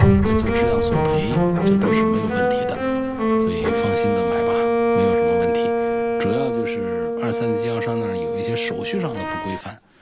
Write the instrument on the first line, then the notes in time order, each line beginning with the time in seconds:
double bass
0.00 G3
0.24 A3
0.47 A#3
0.93 D#3
1.34 F3
1.60 G3
1.86 A3
2.29 B3
2.75 C4
3.19 A3
3.67 A#3
9.15 D#4